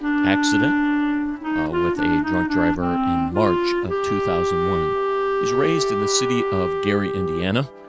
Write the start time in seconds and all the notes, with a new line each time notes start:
0.00 D4
1.40 D#4
1.70 F4
1.95 D4
2.22 D#4
2.48 D4
2.78 C4
3.32 F4
3.87 G4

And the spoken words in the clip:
accident uh, with a drunk driver in March of 2001. He's raised in the city of Gary, Indiana.